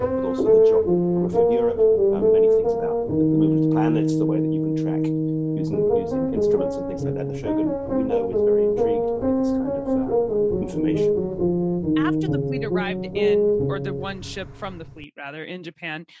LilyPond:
\new Staff \with { instrumentName = "tuba" } { \time 4/4 \tempo 4 = 137 c'4 a4 f4 ais4 | a8 g8 a4 ais4 dis4~ | dis1~ | dis4 gis8 ais8 c'8 gis8 cis'4 |
cis4 dis'8 cis'8 c'8 ais8 gis4 | ais4 c'4 cis'8 c'8 ais8 gis8 | fis8 dis8 gis8 fis8 f4 dis4 | cis4 fis4 gis4 cis4 | }